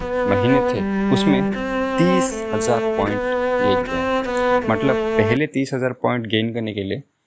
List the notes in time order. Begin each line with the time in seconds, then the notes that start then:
0.00 B3
0.75 G3
1.54 C4
2.29 A3
3.08 B3
3.86 C4
4.24 B3
4.62 A3